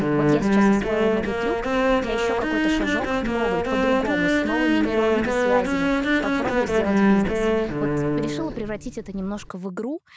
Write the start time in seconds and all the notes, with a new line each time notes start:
0.00 D3
0.40 G3
0.83 A3
1.24 A#3
1.64 C4
2.03 A#3
2.42 D#4
2.82 D4
3.04 C4
3.26 A#3
3.65 C4
4.06 D4
4.46 D#4
4.84 A3
5.25 B3
5.65 C#4
6.04 D4
6.23 C#4
6.48 B3
6.67 A3
6.84 G3
7.28 A3
7.69 D3